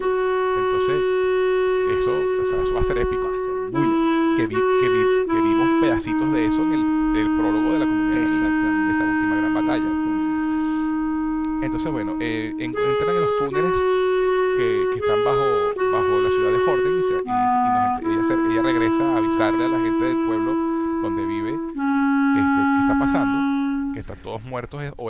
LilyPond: \new Staff \with { instrumentName = "clarinet" } { \time 4/4 \tempo 4 = 80 fis'1~ | fis'4 e'4 fis'4 e'4 | dis'1~ | dis'1~ |
dis'4 gis'4 fis'2 | gis'4 fis'2 b4 | e'1~ | e'4 cis'2. | }